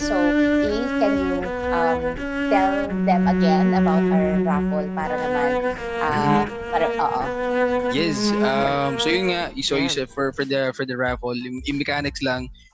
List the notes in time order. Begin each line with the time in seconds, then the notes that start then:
0.00 D4
0.70 C#4
1.44 B3
2.17 C#4
2.88 F#3
5.03 B3
5.76 A#3
6.14 G#3
6.47 A#3
7.24 B3
7.95 G#3
8.68 A#3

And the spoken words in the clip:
So E, can you um, tell them again about our raffle para naman uh, mara- oo. Yes. Um so yun nga, so you Yan. said for for the for the raffle, yung, yung mechanics lang